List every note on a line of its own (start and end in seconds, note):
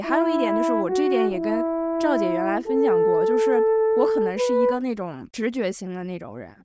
0.03 0.87 E4
0.87 1.31 F#4
1.32 2.64 E4
2.65 4.35 A4
4.35 4.79 B4